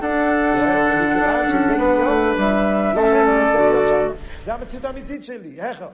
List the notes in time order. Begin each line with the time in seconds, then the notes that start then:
0.00 D4 A4 F#5
0.57 D3
1.19 D4
1.47 C#4
1.77 B3 B4
2.05 A3
2.36 G3 E5
2.94 A3 C#4 A4
3.25 D5
3.52 D3 F#4